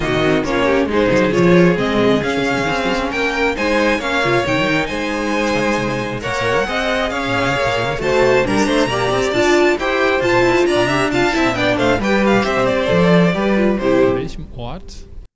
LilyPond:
<<
  \new Staff \with { instrumentName = "violin" } { \time 4/4 \tempo 4 = 135 dis''4 cis''4 c''4 cis''4 | dis''4 f''2 g''4 | gis''4 f''4 g''4 gis''4~ | gis''2 fis''2 |
f''2 a''4 ais''4~ | ais''4 a''4 g''4 a''4 | ais''4 a''4 g''8 f''8 g''8 f''8 | e''8 d''2~ d''8 c''4 | }
  \new Staff \with { instrumentName = "violin" } { \time 4/4 fis'4 f'8 g'8 gis'2~ | gis'2. ais'4 | c''4 cis''2 c''4~ | c''2 cis''4 dis''4 |
cis''2 c''4 ais'8 c''8 | d''2 c''2 | d''8 e''8 f''8 e''8 d''8 c''8 b'4 | c''2 b'4 g'4 | }
  \new Staff \with { instrumentName = "viola" } { \time 4/4 ais8 c'8 cis'4 dis'4 f'4 | c'4 cis'2. | dis'4 cis'8 f'8 dis'2~ | dis'2 ais'4 gis'4~ |
gis'2 fis'4 d'4 | g'4 f'4 g'4 f'4~ | f'8 g'8 f'8 e'8 d'4 g'4~ | g'4 a'4 g'8 f'8 e'4 | }
  \new Staff \with { instrumentName = "cello" } { \time 4/4 dis4 ais4 gis8 fis8 f4 | gis4 cis'4 c'4 ais4 | gis4 ais4 dis4 gis4~ | gis2 ais4 c'4 |
cis'4 ais4 a4 g8 a8 | ais8 c'8 d'4 e'4 f'8 e'8 | d'4. c'8 b8 a8 g4 | c'4 f4 g4 c4 | }
>>